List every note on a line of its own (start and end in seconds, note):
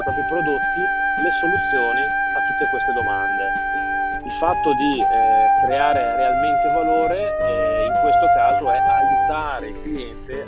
0.00 4.21 G5
4.22 4.95 G#5
4.97 5.68 G5
5.68 7.15 F5
7.15 7.88 D#5
7.88 8.61 F5
8.63 9.37 G5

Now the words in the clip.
i propri prodotti le soluzioni a tutte queste domande il fatto di eh, creare realmente valore eh, in questo caso è aiutare il cliente